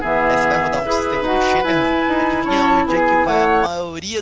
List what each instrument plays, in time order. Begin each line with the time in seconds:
0.00 bassoon E3, clarinet B3, oboe G#4, flute E5
0.84 bassoon E4, clarinet G#4, oboe B4
1.21 bassoon D#4, clarinet F#4, flute F#5
1.63 clarinet E4, bassoon E4, flute G#5
2.08 bassoon D#4
2.44 bassoon C#4, oboe C#5, flute A5
2.85 bassoon B3, oboe G#4, flute G#5
3.26 bassoon A3, oboe C#5, flute F#5